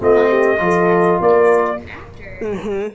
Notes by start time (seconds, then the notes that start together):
0.00 A3 C4 F4 D#5
0.29 G4
0.58 F3 F4 A4
1.20 A#3 A#4 D5